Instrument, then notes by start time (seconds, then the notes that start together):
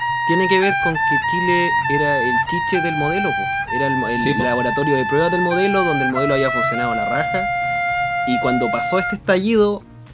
trumpet
0.00 A#5
0.62 G5
0.94 A5
1.22 A#5
1.83 A5
2.46 A#5
2.74 G5
3.67 A5
5.50 G5
6.14 E5
6.73 F5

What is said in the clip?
tiene que ver con que Chile era el chiche del modelo, po. era el, el Sí, po. laboratorio de pruebas del modelo donde el modelo había funcionado a la raja y cuando pasó este estallido,